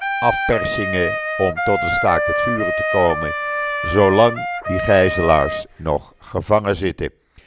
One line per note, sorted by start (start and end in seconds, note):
0.00 0.51 G5
0.51 1.54 D#5
1.56 2.07 F5
2.07 2.57 D5
2.57 3.08 D#5
3.08 4.35 D5
4.35 4.61 F5
4.64 5.66 D#5